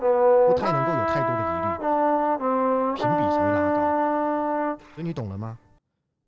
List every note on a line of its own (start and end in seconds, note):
0.00 0.59 B3
0.63 1.80 E4
1.80 2.39 D4
2.39 2.98 C4
3.00 4.78 D4